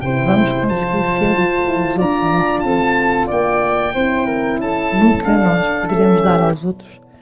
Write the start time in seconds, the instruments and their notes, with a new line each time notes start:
0.00 tuba C3, horn E4, flute C5, oboe G5
0.68 tuba F3, horn F4, oboe A5
1.33 tuba F4
1.66 tuba E4
1.96 tuba D4, flute D5, oboe A#5
2.60 tuba C4, flute A4, oboe A5
3.26 tuba A#3, flute D5, oboe G5
3.94 tuba C4, horn E4, flute C5
4.26 flute A#4
4.59 tuba C#4, flute A4, oboe A5
5.24 horn D4, tuba D4, oboe F5
5.88 tuba A3, horn C#4, oboe E5
6.22 flute G4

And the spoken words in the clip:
vamos conseguir ser com os outros à nossa volta. Nunca nós poderemos dar aos outros